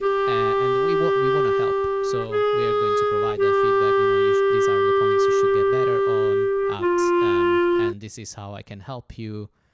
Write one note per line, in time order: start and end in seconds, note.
0.00 2.26 G4
2.28 3.36 G#4
3.36 6.76 G4
6.78 7.91 F4